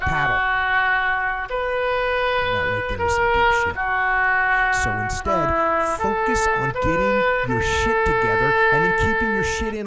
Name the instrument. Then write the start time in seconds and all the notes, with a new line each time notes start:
oboe
0.00 F#4
1.49 B4
2.98 A#4
3.75 F#4
5.24 E4
5.98 A4
6.74 B4
7.48 A4